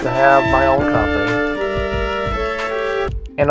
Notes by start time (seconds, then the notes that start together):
0.00 C#4 E4 E5 A5
0.78 D4 A4 D5 F5
1.55 G3 A#4 E5
2.32 A3 A4 C#5
2.70 G4